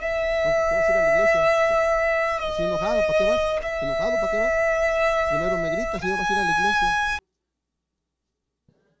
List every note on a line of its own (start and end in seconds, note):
0.00 2.39 E5
2.39 3.59 D#5
3.62 6.01 E5
6.01 7.19 G#5